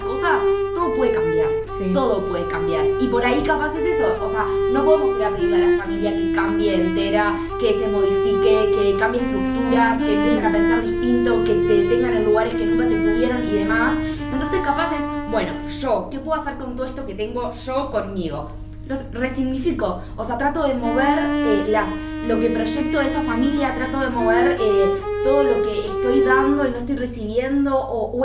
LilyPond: \new Staff \with { instrumentName = "viola" } { \time 4/4 \tempo 4 = 72 g'4 a'4 g'2~ | g'8 a'8 g'4. f'8 e'4~ | e'4 g'2 c'4 | d'8 e'8 f'2 e'4 |
dis'4 d'2 dis'4~ | dis'1~ | dis'4 d'4 dis'2~ | dis'4 f'8 g'8 gis'4 g'4 | }